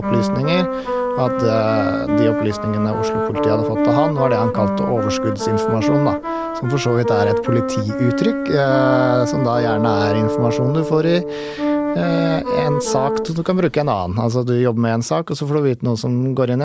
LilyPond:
\new Staff \with { instrumentName = "bassoon" } { \time 4/4 \tempo 4 = 145 g4 c'4 b4 c'4 | cis'4 d'4 gis4 a4 | d4 d'4 b4 g4 | c'4 a4 d'4 e'4 |
f'4 ais4 c'4 cis'4~ | cis'4 d'2 d4~ | d1 | d'4 cis'4 b4 a4 | }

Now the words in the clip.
opplysninger. At eh, de opplysningene Oslo-politiet hadde fått av han, var det han kalte overskuddsinformasjon. da, Som for så vidt er et politiuttrykk, som da gjerne er informasjon du får i en sak så du kan bruke en annen. Altså du jobber med en sak, og så får du vite noe som går inn